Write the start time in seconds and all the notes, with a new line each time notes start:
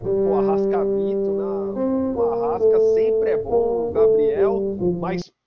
0.03 G3
1.74 C4
2.15 A#3
2.57 A3
3.49 A#3
3.94 A3
4.35 G3
4.80 F3